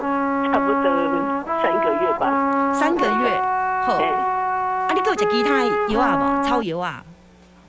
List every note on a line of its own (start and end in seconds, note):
0.00 1.46 C#4
1.46 2.20 E4
2.21 2.95 C#4
2.96 5.16 F#4
5.16 5.91 G#4
5.93 6.63 C#4